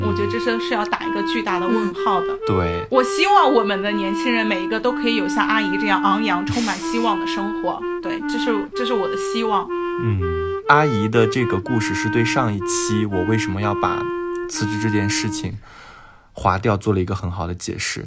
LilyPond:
\new Staff \with { instrumentName = "clarinet" } { \time 4/4 \tempo 4 = 124 f'2 e'4 f'4 | g'4 a'4 g'2 | e'2 d'2~ | d'2 e'2 |
f'8 e'8 d'4 g'2 | f'4 g'4 a'4 g'8 f'8 | dis'2 f'4 dis'4 | f'2 dis'2 | }